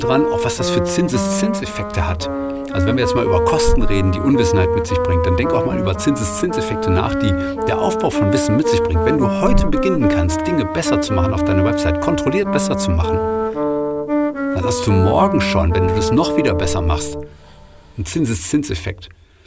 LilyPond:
\new Staff \with { instrumentName = "bassoon" } { \time 4/4 \tempo 4 = 111 ais4 f4 g4 gis4 | cis4 cis'8 b8 ais4 gis4 | ais4 b4 e8 fis8 gis4 | a4 cis'4 a4 d'4 |
ais8 a8 g4 c'8 d'8 dis'4 | d'8 c'8 d'2 g4 | a4 d4 d'8 cis'8 b8 a8 | g4 a4 d2 | }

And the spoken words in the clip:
dran, auch was das für Zinseszinseffekte hat. Also wenn wir jetzt mal über Kosten reden, die Unwissenheit mit sich bringt, dann denk auch mal über Zinseszinseffekte nach, die der Aufbau von Wissen mit sich bringt. Wenn du heute beginnen kannst, Dinge besser zu machen auf deiner Website, kontrolliert besser zu machen, dann hast du morgen schon, wenn du das noch wieder besser machst, einen Zinseszinseffekt.